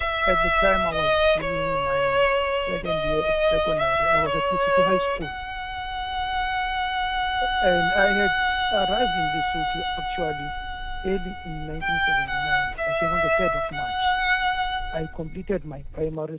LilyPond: \new Staff \with { instrumentName = "violin" } { \time 4/4 \tempo 4 = 127 e''2 dis''4 cis''4~ | cis''2 dis''2 | e''4 cis''2 fis''4~ | fis''1~ |
fis''1~ | fis''1~ | fis''4 g''4 fis''4 e''4~ | e''4 fis''2. | }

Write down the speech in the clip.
at the time I was doing my second year at secondary, I was at least to High School. And I had arrived in Lesotho actually early in 1979, I think on the 3rd of March. I completed my primary